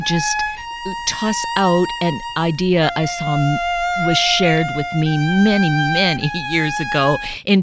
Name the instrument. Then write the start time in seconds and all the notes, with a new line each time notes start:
violin
0.00 G#5
0.57 A#5
2.81 F5
5.04 G5
6.20 G#5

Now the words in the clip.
just toss out an idea I saw was shared with me many, many years ago in